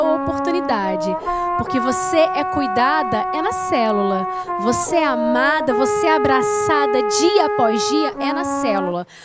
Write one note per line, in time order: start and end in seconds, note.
0.00 0.81 C#4
0.81 1.22 D#4
1.24 1.65 F4
1.66 4.46 F#4
4.46 4.87 F4
4.88 5.69 D#4
5.69 8.12 G#4
8.13 8.92 C#4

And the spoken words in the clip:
oportunidade. Porque você é cuidada é na célula. Você é amada, você é abraçada dia após dia é na célula.